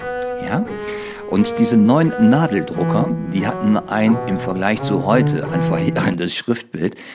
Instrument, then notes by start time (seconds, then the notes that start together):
double bass
0.00 B3
0.68 G#3
1.37 A#3
2.06 B3
2.74 E3
3.39 F#3
4.10 B2
4.77 C#3
5.11 D3
5.47 E3